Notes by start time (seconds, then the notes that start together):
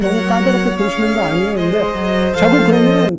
0.00 F#3 A#4 C#5 F#5
0.77 C#4 G#4 F5
1.56 G#3 C5 D#5
1.94 F#3
2.33 F3 A4 F5
2.71 D#5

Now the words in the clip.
너무 까다롭게 그러시는 거 아니에요. 근데 자꾸 그러면